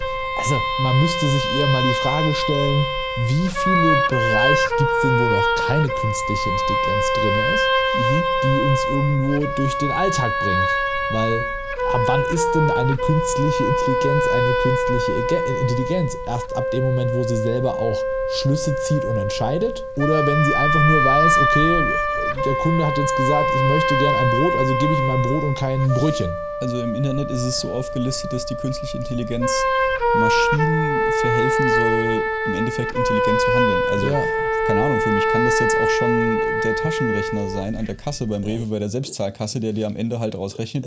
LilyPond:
\new Staff \with { instrumentName = "oboe" } { \time 4/4 \tempo 4 = 51 c''2. cis''8 c''8 | ais'4 c''2. | cis''2 b'8 ais'8 b'4~ | b'2 c''2~ |
c''4 d''2 c''4~ | c''2 d''2~ | d''4 c''8 ais'8 a'2 | b'4 a'2. | }